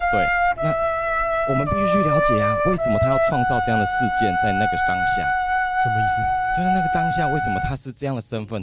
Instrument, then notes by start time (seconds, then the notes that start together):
flute
0.00 F5
0.56 E5
1.65 D5
2.77 E5
3.31 F#5